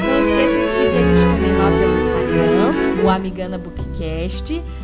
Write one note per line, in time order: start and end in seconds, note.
0.00 0.47 G#3
0.00 0.69 E4
0.00 0.68 B4
0.00 0.23 E5
0.27 0.46 D#5
0.46 0.91 A3
0.46 1.14 C#5
0.69 0.93 F#4
0.69 0.91 A4
0.91 1.36 F3
0.91 1.81 C#4
0.91 1.36 G#4
1.14 1.37 B4
1.37 1.58 F#3
1.37 2.24 F#4
1.37 2.26 A4
1.58 1.81 E3
1.81 2.05 D#3
1.81 2.71 B3
2.05 2.28 B2
2.24 2.50 E3
2.24 3.14 E4
2.24 2.71 G#4
2.50 2.73 F#3
2.71 2.94 A3
2.71 2.94 C#4
2.71 2.95 F#4
2.94 3.16 F#3
2.94 3.19 A3
2.94 3.04 G#4
3.04 3.16 A4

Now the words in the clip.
Não esqueça de seguir a gente também lá pelo Instagram, o Amigana Bookcast.